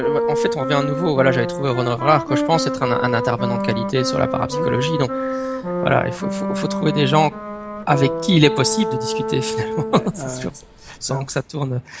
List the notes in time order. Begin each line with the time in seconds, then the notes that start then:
0.00 A#3
0.56 C4
1.14 F3
1.67 F4
1.98 E4
2.27 D4
2.51 C4
2.79 B3
3.37 G3
3.93 C4
4.49 B3
5.06 C4
5.62 F3
6.19 G3
7.29 G#3
7.86 E3
8.40 A3